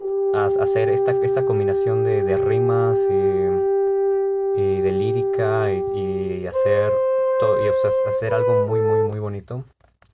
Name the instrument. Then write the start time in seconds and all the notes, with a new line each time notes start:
horn
0.00 G4
6.51 C5
8.25 B4
8.67 A4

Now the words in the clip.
hacer esta, esta combinación de, rimas y, de lírica y, hacer todo, y, hacer algo muy, muy, muy bonito.